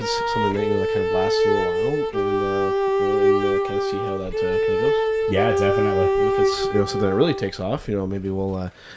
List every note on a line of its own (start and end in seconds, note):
0.00 0.54 A#4
0.56 2.12 A4
2.12 4.26 G4
4.31 5.34 A4
5.34 7.49 G4